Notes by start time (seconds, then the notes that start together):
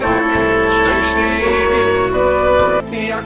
0.00 A3 E4 A4 C#5
1.39 A#3 F#4 C#5
2.11 B3 B4 D5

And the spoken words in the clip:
tak szczęśliwi Jak